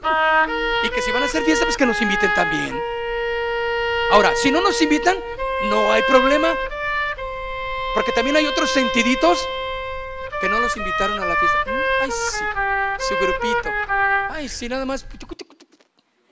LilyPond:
\new Staff \with { instrumentName = "oboe" } { \time 4/4 \tempo 4 = 134 dis'4 ais'4 b'4 ais'4 | gis'2 ais'2~ | ais'1 | c''2. d''4 |
c''1~ | c''2. d''4 | dis''4 d''4 c''4 ais'8 gis'8 | g'4 c''4 ais'8 gis'8 g'4 | }